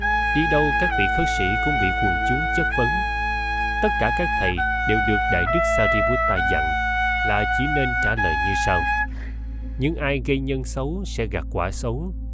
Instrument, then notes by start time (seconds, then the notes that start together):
trumpet
0.00 G#5
0.91 F#5
2.71 G#5
4.56 F#5
5.46 E5
6.35 F#5
8.16 G#5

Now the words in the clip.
Đi đâu các vị khất sĩ cũng bị quần chúng chất vấn. Tất cả các thầy đều được Đại Đức Sariputta dặn là chỉ nên trả lời như sau. Những ai gây nhân xấu sẽ gặt quả xấu.